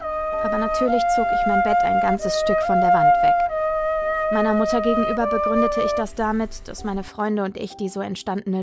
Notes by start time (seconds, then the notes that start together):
0.00 D#5
0.86 F5
2.19 D#5
2.62 F5
3.48 D#5
5.19 D5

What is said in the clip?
Aber natürlich zog ich mein Bett ein ganzes Stück von der Wand weg. Meiner Mutter gegenüber begründete ich das damit, dass meine Freunde und ich die so entstandene